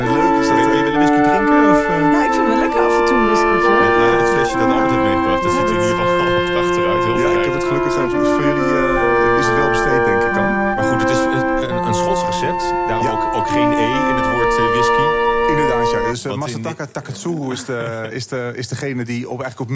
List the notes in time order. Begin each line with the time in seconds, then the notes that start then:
0.00 C#4 E4 A4 A5
0.91 D4 F#5
1.37 D5
1.82 A5
2.26 C4 E4
2.68 A#3 F4 D5
3.18 A3
3.60 A#3 G5
4.48 C4 E4 C5
5.39 F3 F4 A5
7.18 F4
7.63 E4
8.10 D4 D5
8.56 C4
8.93 A#3 G5
9.41 A3
9.87 A#3
10.30 G3
10.75 C4 E4 C5
11.66 F3 F4 A5
12.56 F4
13.02 E4
13.43 D4 D5
13.90 C4
14.33 A#3 A#5